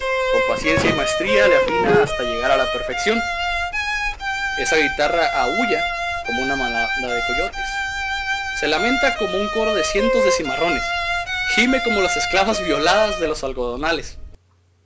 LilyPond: \new Staff \with { instrumentName = "violin" } { \time 4/4 \tempo 4 = 144 c''4. cis''8 dis''4 c''4 | ais'8 gis'8 dis''2 f''4~ | f''4 gis''4 g''2 | f''2. g''4~ |
g''4 f''4 g''2~ | g''4 f''4 dis''2 | c''4 f''2 fis''4 | f''2 dis''2 | }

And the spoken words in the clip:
Con paciencia y maestría le afina hasta llegar a la perfección. Esa guitarra aúlla como una malada de coyotes. Se lamenta como un coro de cientos de cimarrones. Gime como las esclavas violadas de los algodonales.